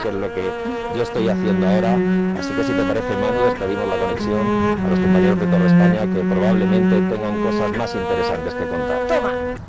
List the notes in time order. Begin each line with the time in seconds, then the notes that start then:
0.00 A#3
1.16 F#3
2.37 C#4
2.96 B3
3.57 A#3
4.18 G#3
4.77 F#3
5.36 F3
5.96 F#3
7.13 G#3
7.77 A#3
8.35 B3